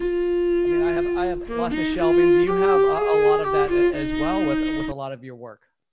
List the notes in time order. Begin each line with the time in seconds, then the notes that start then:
0.00 F4
1.48 A#3
1.71 D#4
1.99 F4
2.47 G4
2.95 G#4
3.43 G4
3.68 F4
3.93 D#4